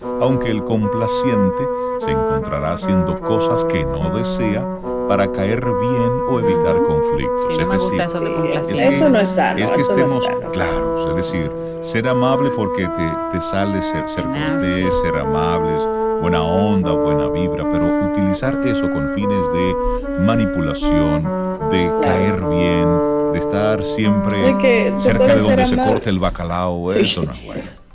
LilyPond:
\new Staff \with { instrumentName = "bassoon" } { \time 4/4 \tempo 4 = 75 b,4 b4. a8 gis8 fis8 | e4 fis4 b,4 b4 | ais4 b4 e4 fis4 | b4 e2 b4 |
e'4 dis'4 cis'8 b8 a4~ | a4 d4 d'4 cis'4 | b4 cis'4 d'8 fis8 a4 | d2 g2 | }